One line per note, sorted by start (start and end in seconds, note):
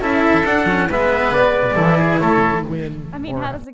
0.00 0.43 C#4
0.00 0.44 E4
0.00 0.88 A4
0.00 0.45 E5
0.45 0.88 D4
0.45 0.67 D4
0.45 0.88 F#5
0.67 0.89 C#4
0.89 1.75 G#3
0.89 1.75 B3
0.89 1.75 B4
0.89 1.33 E5
1.33 2.19 D5
1.75 2.18 E3
1.75 2.62 E4
1.75 1.97 A4
1.98 2.20 G#4
2.19 2.64 A3
2.19 2.64 A4
2.19 2.62 C#5